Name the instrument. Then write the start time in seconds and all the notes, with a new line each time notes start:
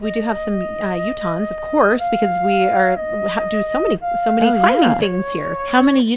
flute
0.00 D#5
1.98 F5
2.96 D#5
4.00 F5
5.00 C#5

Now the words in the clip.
we do have some uh, Utahns, of course, because we are do so many so many Oh, climbing yeah. things here. How many